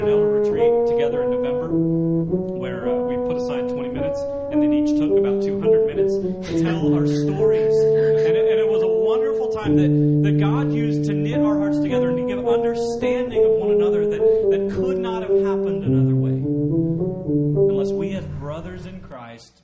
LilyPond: \new Staff \with { instrumentName = "tuba" } { \time 4/4 \tempo 4 = 106 gis4 ais4 b4 e4 | fis4 b2 cis'4 | d'4 g4 a8 g8 fis8 e8 | d4 a2.~ |
a4 d2. | d'4 b4 ais4 b8 a8 | gis4 a8 g8 fis4 g4 | c4 d8 e8 fis8 d8 g4 | }